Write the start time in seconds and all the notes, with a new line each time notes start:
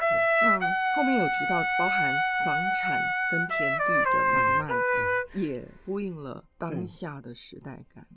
0.00 E5
0.60 F#5
3.49 E5
3.79 D5
4.05 C5
4.68 B4